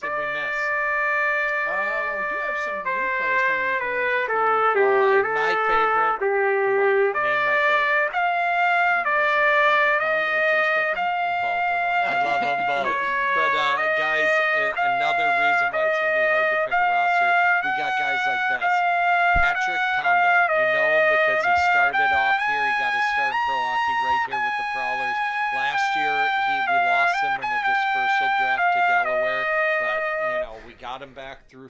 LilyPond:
\new Staff \with { instrumentName = "trumpet" } { \time 4/4 \tempo 4 = 63 d''2. c''4 | b'8 a'8 g'8 a'4 g'4 d''8~ | d''8 f''4 d''4 dis''4 f''8~ | f''4. cis''4 dis''4 f''8~ |
f''8 dis''4 f''4 fis''4 f''8~ | f''8 fis''8 f''8 dis''4 f''8 g''8 gis''8~ | gis''8 ais''4 gis''4. g''4 | f''8 g''16 gis''16 g''4 f''8 dis''4. | }